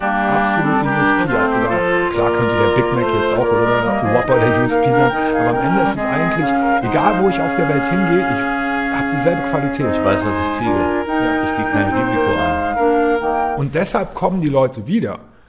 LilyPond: <<
  \new Staff \with { instrumentName = "flute" } { \time 4/4 \tempo 4 = 141 g'4. a'8 ais'4 c''4~ | c''4 d''2 c''4 | d''4 dis''2 f''4 | g''8 f''8 g''4 dis''4 f''4 |
fis''8 f''2.~ f''8~ | f''2. dis''4 | gis''2 g''2~ | g''4 f''2 g''4 | }
  \new Staff \with { instrumentName = "oboe" } { \time 4/4 d'2 g'4 f'8 g'8 | a'4 ais'2 c''4 | ais'4. gis'8 g'4 ais'4~ | ais'8 gis'8 ais'4 gis'4. ais'8 |
c''4 gis'2.~ | gis'1 | c''4 ais'2. | c''2 ais'2 | }
  \new Staff \with { instrumentName = "clarinet" } { \time 4/4 ais4. c'8 d'4 c'4 | f'1~ | f'4 ais4 dis'4. d'8 | dis'4 cis'4 c'4 cis'4 |
dis'4 cis'2.~ | cis'2. dis'4~ | dis'4 f'4 dis'2~ | dis'2 d'4 ais4 | }
  \new Staff \with { instrumentName = "bassoon" } { \time 4/4 g2~ g8. f16 a4 | f4 ais,4 ais4 a4 | ais8 gis8 g8 f8 dis4 ais4 | dis4. f16 g16 gis4 cis4 |
gis4 cis2.~ | cis2 cis'4 c'4 | gis4 d'4 dis'4. d'8 | c'8 ais8 gis4 ais4 dis4 | }
>>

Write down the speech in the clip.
Absolute USP. Also da, klar könnte der Big Mac jetzt auch oder der Whopper der USP sein, aber am Ende ist es eigentlich, egal wo ich auf der Welt hingehe, ich habe dieselbe Qualität. Ich weiß, was ich kriege. Ja. Ich gehe kein Risiko ein. Und deshalb kommen die Leute wieder.